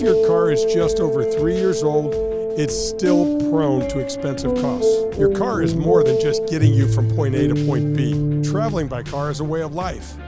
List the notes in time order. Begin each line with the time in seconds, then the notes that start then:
0.00 A3
3.03 D4
3.74 C#4
4.43 B3
4.79 A3
5.17 G3
5.53 E3
5.85 A3
6.60 A2
7.31 D3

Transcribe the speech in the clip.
your car is just over three years old, it's still prone to expensive costs. Your car is more than just getting you from point A to point B. Traveling by car is a way of life.